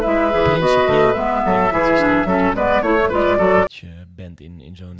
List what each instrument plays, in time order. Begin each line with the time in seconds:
0.00 bassoon G#3, clarinet E4, oboe B4, flute E5
0.30 bassoon E3, clarinet G#4
0.58 bassoon B3, clarinet F#4, flute D#5
0.86 bassoon A3
1.13 bassoon G#3, clarinet B3, flute E5
1.45 bassoon F#3, oboe A4
1.70 bassoon E3, clarinet E4, oboe G#4
1.97 clarinet D4
2.24 bassoon F#3, clarinet C#4, oboe A4
2.54 bassoon G#3, clarinet B3, oboe B4, flute D5
2.82 bassoon A3, clarinet E4, oboe C#5, flute C#5
2.97 clarinet A3
3.08 bassoon G#3, clarinet F4, oboe B4, flute D5
3.37 bassoon F#3, clarinet F#4, oboe A4